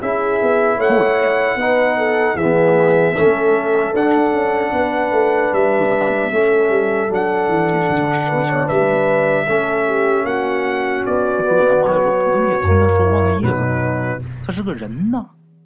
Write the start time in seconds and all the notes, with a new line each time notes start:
0.00 C#4 E4 G#4 E5
0.42 B3
0.76 A3 C#5 F#5
1.55 B3 D#4 B4
1.97 A4
2.35 E3 B3 G#4 E5
3.14 A3 C#4 A4
3.93 D4 F#5
4.32 C#4
4.72 B3 B4
5.11 A3
5.52 G3 E5
6.32 A3 C#4 A4
6.69 G3
7.10 F#3 D4 F#5
7.48 E3
7.89 D3
8.26 B4
8.48 C#5
8.66 G3 B4 E5
9.46 A3 C#4 A4
9.86 G4
10.23 A#3 F#4 F#5
11.06 B3 D5
11.44 B3
11.84 F#3 C#5
12.61 F#2 A#3
13.02 E4
13.40 B2 F#3 D#4 B4